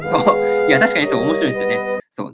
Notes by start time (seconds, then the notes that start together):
0.00 G#3 B3 G#4 F5
1.00 G3 A#3 C#5 D#5
1.51 B3 B4